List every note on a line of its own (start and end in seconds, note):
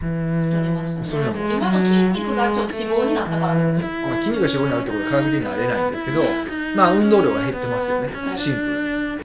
0.01 1.09 E3
1.10 1.35 A3
1.35 1.61 G#3
1.61 2.14 F#3
2.14 2.68 G#3
2.71 3.25 A3
3.26 3.80 E3
3.81 4.33 E4
4.33 4.87 C#4
4.89 5.42 D#4
5.42 5.93 B3
5.93 6.47 E4
6.49 7.01 D#4
7.01 7.53 C#4
7.53 8.07 B3
8.14 8.37 C#4
8.37 9.18 D4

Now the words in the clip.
太りましたね。そういうのも。今の筋肉がちょっと脂肪になったからってことですか、まあ、筋肉が脂肪になるってことは科学的にはあれないんですけどまあ運動量が減ってますよね、はい。シンプルに、